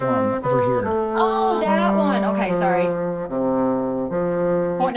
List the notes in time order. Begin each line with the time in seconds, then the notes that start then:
0.00 C4
0.41 B3
0.83 A3
1.64 G3
2.47 F3
3.28 C3
4.09 F3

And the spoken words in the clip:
one over here. Oh, that one. Okay, sorry. Pointing